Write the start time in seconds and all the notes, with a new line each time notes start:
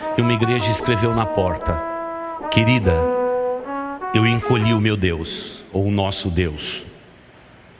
0.00 D#4
0.19 E4
0.41 F#4
0.59 D#4
0.81 E4
1.21 D#4
1.60 E4
2.42 D#4
2.83 B3
3.63 C#4
4.00 F#4
4.41 G#4
4.61 E4